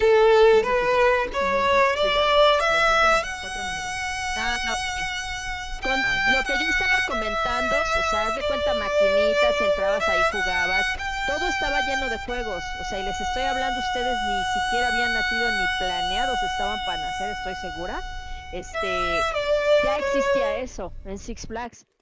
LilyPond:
\new Staff \with { instrumentName = "violin" } { \time 4/4 \tempo 4 = 93 a'4 b'4 cis''4 d''4 | e''4 fis''2.~ | fis''4 g''4 fis''4 e''4~ | e''4 d''2~ d''8 e''8 |
fis''4 g''2 fis''4~ | fis''1~ | fis''1~ | fis''4 e''4 d''4 cis''4 | }